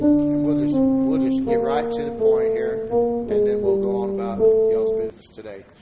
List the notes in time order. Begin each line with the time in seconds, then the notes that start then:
0.00 D4
0.72 C4
1.46 A#3
2.18 A3
2.90 A#3
3.28 G#3
3.62 G3
4.38 A3